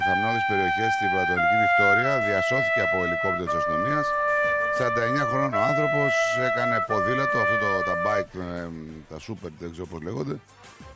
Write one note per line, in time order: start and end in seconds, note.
0.00 1.36 G5
1.36 2.03 F5
2.03 3.41 E5
3.46 5.51 D5
5.51 6.89 E5
6.89 8.27 D5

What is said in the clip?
θαμνώδεις περιοχές στην Πρωτοανατολική Βικτόρια. Διασώθηκε από ελικόπτερο της αστυνομίας. 49 χρόνων ο άνθρωπος έκανε ποδήλατο, αυτό το, τα bike, ε, τα super, δεν ξέρω πώς λέγονται.